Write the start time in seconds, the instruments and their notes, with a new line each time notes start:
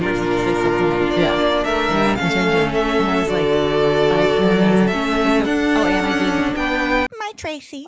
0.00 cello A#2, viola D4, violin F4 A#4
1.09 cello A#3, violin D5
1.63 cello A3, violin A#4 E5
1.91 cello G3
2.15 cello A3, viola C#4, violin A4 F5
2.74 violin E5
3.25 cello D3, viola F#4, violin D5
4.38 cello F#3
4.86 cello A3, viola C#4, violin E5
5.44 cello D4, viola D4, violin F#5
5.99 cello C#4
6.56 cello B3, violin B4 G5